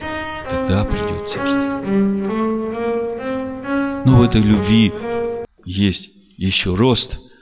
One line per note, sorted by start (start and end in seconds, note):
0.00 0.45 D#4
0.45 0.88 C4
0.88 1.34 G#3
1.37 1.82 C#4
1.83 2.28 G3
2.28 2.73 A3
2.73 3.18 A#3
3.18 3.63 C4
3.63 4.07 C#4
4.07 4.52 F#3
4.55 5.00 G#3
5.00 5.45 A#3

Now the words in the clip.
тогда придет Царствие. Но в этой любви есть еще рост,